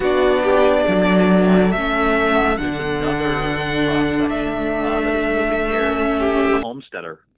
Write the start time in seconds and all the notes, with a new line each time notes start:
0.00 B3 D4 F#4 D5
0.43 G4
0.84 F#3 A4
1.71 A3 C#4 E5
2.57 D3 D4 F#5
4.29 A3 E5
5.78 C#4
6.19 G4